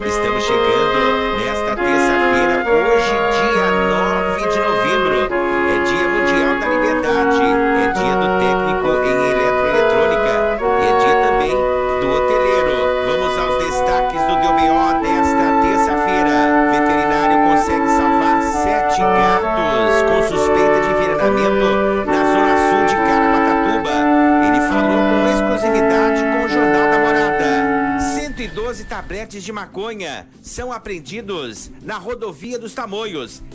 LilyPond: <<
  \new Staff \with { instrumentName = "flute" } { \time 4/4 \tempo 4 = 68 dis''2 f''2 | dis''2 cis''2 | fis''2 dis''4 e''4 | fis''4 dis''2~ dis''8 fis''8 |
g''4 a''4 fis''4. g''8 | a''4 fis''4 e''4 d''4~ | d''4 g''2 fis''4 | e''2 fis''2 | }
  \new Staff \with { instrumentName = "oboe" } { \time 4/4 c''2 gis'4 cis''4~ | cis''4 c''4 gis'2 | fis'8 gis'8 ais'4 b'2 | cis''4 b'2.~ |
b'4 a'2.~ | a'4. d''8 cis''4 a'4 | b'4 a'2. | b'4 a'2. | }
  \new Staff \with { instrumentName = "clarinet" } { \time 4/4 gis'2 f'4 ais'4~ | ais'4 gis'8 fis'8 f'4. dis'8 | cis'4 fis'2 gis'4 | fis'1 |
e'2 d'2 | e'4 d'8 a'4 g'8 fis'4 | g'4 fis'4 e'4 d'4~ | d'4 cis'4 d'4 cis'4 | }
  \new Staff \with { instrumentName = "bassoon" } { \time 4/4 gis8 ais8 c'8 gis8 cis'8 c'8 ais8 gis8 | fis4 gis4 cis4 cis'8 b8 | ais4 fis4 b4 ais8 gis8 | ais4 b2. |
e'4 cis'4 d'2 | cis'4 d'8 fis8 a4 d4 | g4 d'4 cis'4 d'4 | g4 a4 d2 | }
>>